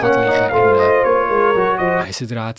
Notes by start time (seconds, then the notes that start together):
0.00 A#3 C#4 C#5 F#5
0.26 D#4
0.48 A3 F4 F5
0.56 C5
0.78 D#5
1.04 A#3 C#5
1.26 G#3 A#4
1.54 F#3 F#4
1.77 F3 C5 D#5